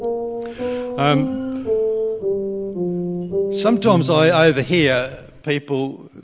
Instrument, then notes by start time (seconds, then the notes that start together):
tuba
0.00 A#3
0.58 B3
1.09 C4
1.65 A3
2.21 G3
2.74 F3
3.30 G3
3.83 C3